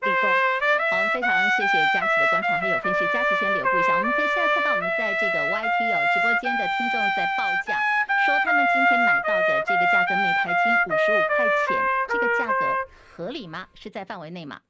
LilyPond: \new Staff \with { instrumentName = "trumpet" } { \time 4/4 \tempo 4 = 149 c''4. d''8 e''4 fis''4 | g''4 e''4 f''8 e''8 d''4~ | d''4 c''4 d''2 | e''2 f''2 |
g''2. gis''4 | g''4 f''2 dis''4 | f''4 g''4 f''4 dis''4 | d''4 c''4 ais'4 c''4 | }